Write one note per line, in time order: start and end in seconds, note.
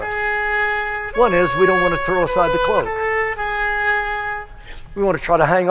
0.00 1.13 G#4
1.13 2.26 C#5
2.26 2.83 B4
2.85 3.36 A4
3.36 4.49 G#4